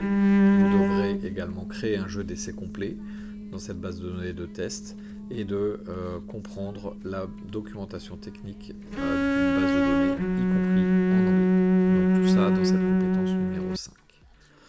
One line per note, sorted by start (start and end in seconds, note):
0.00 1.15 G3
1.15 8.95 G#3
8.96 10.16 C#4
10.17 13.76 F#3